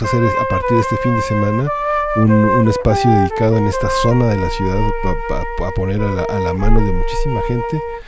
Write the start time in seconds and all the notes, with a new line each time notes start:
0.03 C5
0.61 B4
0.82 C5
1.65 D5
2.28 C5
2.63 B4
2.87 G4
3.29 A4
3.51 A#4
3.72 C5
4.10 A#4
5.97 B4
6.15 A#4
6.58 G#4
6.78 A#4